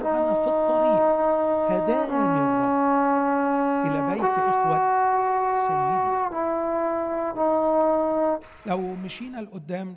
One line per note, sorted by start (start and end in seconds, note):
0.00 2.07 D#4
2.07 4.18 C#4
4.21 6.31 F#4
6.31 7.35 E4
7.35 8.40 D#4